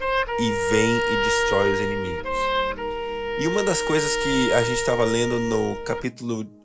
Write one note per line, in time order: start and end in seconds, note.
0.00 0.25 C5
0.27 2.24 A#4
2.24 2.74 C5
2.77 6.02 A#4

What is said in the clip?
e vem e destrói os inimigos. E uma das coisas que a gente estava lendo no capítulo